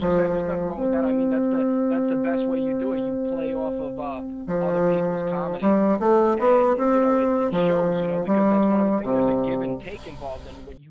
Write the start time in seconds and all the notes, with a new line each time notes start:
0.00 F3
0.74 C4
4.47 F3
5.61 G3
5.99 A3
6.39 B3
6.77 C4
7.51 F3
8.26 G3
9.03 C3